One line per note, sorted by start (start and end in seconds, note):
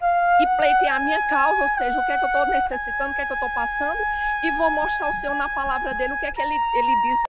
0.00 0.44 F5
0.44 0.87 F#5
0.87 1.77 G#5
1.77 2.68 F#5
2.70 6.33 G#5
6.36 7.25 A#5